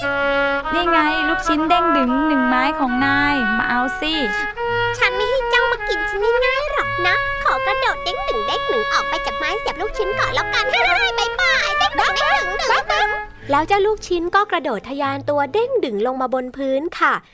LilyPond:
\new Staff \with { instrumentName = "oboe" } { \time 4/4 \tempo 4 = 145 cis'4. dis'8 e'8 fis'4 e'16 dis'16 | e'4 dis'2 fis'4~ | fis'2 gis'4 ais'4 | b'4 ais'4 gis'4 ais'8 c''8 |
cis''2 c''4 cis''4~ | cis''1 | c''4 gis'4 ais'16 f'16 ais'4 c''8 | d''8. cis''4.~ cis''16 c''8 gis'4 | }